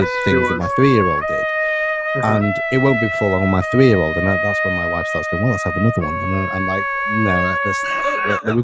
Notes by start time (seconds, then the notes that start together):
0.01 B4
0.61 C#5
1.20 D#5
2.40 E5
3.60 D#5
6.00 C#5